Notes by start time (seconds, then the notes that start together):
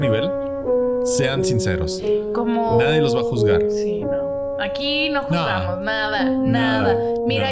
0.00 C#4
0.65 B3
1.35 F#3
2.02 G#3
2.70 A#3
3.34 G#3
4.01 C#4
6.18 C4
6.82 A#3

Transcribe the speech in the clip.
nivel. Sean sinceros. Como nadie los va a juzgar. Sí, no. Aquí no juzgamos nada, nada. Mira,